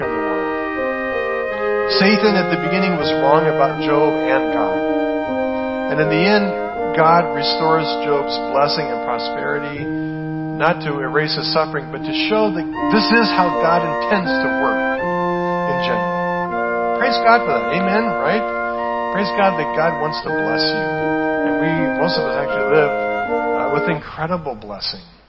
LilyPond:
<<
  \new Staff \with { instrumentName = "trumpet" } { \time 4/4 \tempo 4 = 80 dis''2. f''4 | g''1 | f''1~ | f''4 g''2.~ |
g''4 ais''2 g''4 | a''2 f''2~ | f''4 ais''2 g''4~ | g''2 f''2 | }
  \new Staff \with { instrumentName = "horn" } { \time 4/4 ais'4 c''2~ c''8 d''8 | dis''4 ais'2 c''4~ | c''4 ais'2.~ | ais'1~ |
ais'2 d''4 c''4~ | c''2 d''2~ | d''2. ais'4~ | ais'4 c''2 ais'8 gis'8 | }
  \new Staff \with { instrumentName = "trombone" } { \time 4/4 g'2 gis'2 | ais'4 dis'2.~ | dis'4 d'2.~ | d'4 dis'2.~ |
dis'4 f'2 e'4 | f'1~ | f'2. dis'4~ | dis'2. d'4 | }
  \new Staff \with { instrumentName = "tuba" } { \time 4/4 dis'4 c'8 ais8 gis8 g8 f4 | dis4 dis'4 d'16 dis'16 d'8 c'4 | gis4 ais2.~ | ais4 dis2. |
dis'4 d'4 ais4 c'4 | f2 ais2~ | ais2. dis4 | dis'8 d'8 c'8 ais8 gis4 ais4 | }
>>